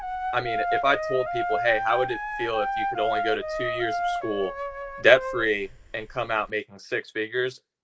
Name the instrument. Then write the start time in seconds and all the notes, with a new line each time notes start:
flute
0.00 F#5
0.42 F5
0.84 D#5
1.26 F5
1.66 G5
2.08 G#5
2.52 G5
2.94 F5
3.39 D#5
3.79 F5
4.21 C#5
5.06 C5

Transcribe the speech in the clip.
I mean, if I told people, hey, how would it feel if you could only go to two years of school debt free and come out making six figures